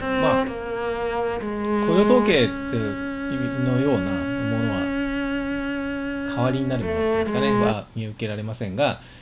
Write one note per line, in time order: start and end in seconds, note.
0.00 0.46 C4
0.46 1.40 A#3
1.41 2.34 G#3
2.35 6.81 C#4
6.82 7.26 A3
7.26 7.73 G#3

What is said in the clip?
まあ、雇用統計ってのようなものは、代わりになるものっていうんですかね、は見受けられませんが、